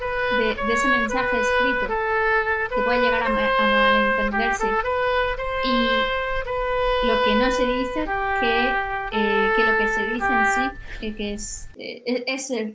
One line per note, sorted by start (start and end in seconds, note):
0.00 0.54 B4
0.56 1.09 C#5
1.09 1.88 B4
1.88 2.69 A4
2.71 3.24 B4
3.24 4.31 C5
4.31 4.58 G4
4.59 4.83 A4
4.83 5.37 B4
5.37 6.45 C5
6.45 8.06 B4
8.06 9.11 G4
9.11 10.18 A4
10.19 10.73 G4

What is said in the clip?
de, ese mensaje escrito que puede llegar a, malentenderse y lo que no se dice que, eh, que lo que se dice en sí, eh, que es, eh, es,